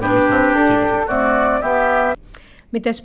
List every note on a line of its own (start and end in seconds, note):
0.00 0.27 B3
0.00 1.07 D4
0.00 1.06 G4
0.00 0.55 B4
0.30 0.53 C4
0.53 1.06 D4
0.53 1.08 A4
1.06 1.61 A3
1.06 1.62 C4
1.06 1.60 F#4
1.06 1.61 D5
1.61 2.15 B3
1.61 2.15 G4
1.61 2.15 E5